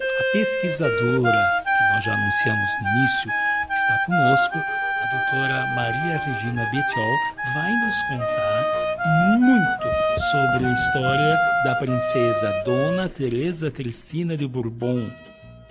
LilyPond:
\new Staff \with { instrumentName = "clarinet" } { \time 4/4 \tempo 4 = 147 c''2 ais'4 f''4 | g''4 gis''2 g''4 | gis''4 g''4 f''4 g''4~ | g''1 |
gis''8 g''8 ais''4 gis''2 | dis''2 f''4 fis''4 | dis''4 f''4 fis''4 f''4~ | f''4 dis''2 cis''4 | }